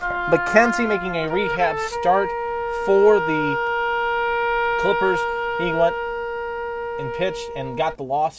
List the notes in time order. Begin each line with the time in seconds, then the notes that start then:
0.00 F4
1.29 A#4
1.58 A4
1.91 A#4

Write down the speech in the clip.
McKenzie making a rehab start for the Clippers. He went and pitched and got the loss.